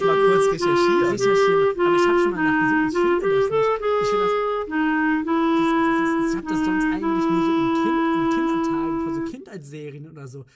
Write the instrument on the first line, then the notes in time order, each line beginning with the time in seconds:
clarinet
0.00 G4
0.57 F4
1.17 G4
1.75 F4
2.33 D#4
2.91 F4
3.20 G4
3.49 A4
3.79 G#4
4.67 D#4
5.23 E4
6.42 D#4
6.99 E4